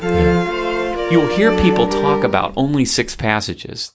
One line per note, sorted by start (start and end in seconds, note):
0.00 0.46 F3
0.00 1.40 F4
0.00 0.48 A4
0.00 0.95 F5
0.46 0.93 A3
0.46 0.94 C5
0.94 1.40 A#3
0.94 1.41 A#4
0.94 1.86 D5
1.40 1.87 F#3
1.40 2.34 D4
1.40 1.88 A4
1.86 2.36 G3
1.86 2.35 G4
1.86 2.33 A#4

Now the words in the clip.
Yeah. You'll hear people talk about only six passages